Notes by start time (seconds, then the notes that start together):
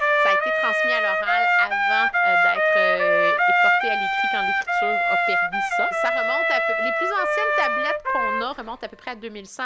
0.00 D5
0.40 D#5
1.26 F5
1.70 G5
2.13 F5
2.55 D#5
2.98 D5
3.38 F5
3.80 G5
4.67 F5
5.52 G5
5.70 F5
5.91 E5
7.16 D5
8.05 C5